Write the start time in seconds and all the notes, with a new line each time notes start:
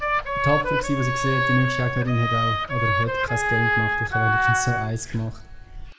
0.00 D5
0.25 C#5
0.64 B4
0.82 C#5
2.06 D#5
2.68 C#5
3.06 C5
3.27 G#4
4.10 F#4